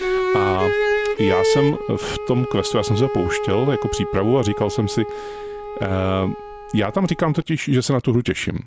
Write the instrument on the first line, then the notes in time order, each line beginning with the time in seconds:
violin
0.00 F#4
0.57 G#4
1.17 A4
1.73 G#4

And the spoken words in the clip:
A já jsem v tom questu, já jsem se pouštěl jako přípravu a říkal jsem si, uh, já tam říkám totiž, že se na tu hru těším.